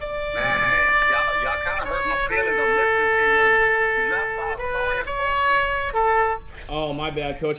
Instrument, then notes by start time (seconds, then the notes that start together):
oboe
0.00 D5
1.84 C#5
2.30 A4
4.58 B4
5.05 C#5
5.93 A4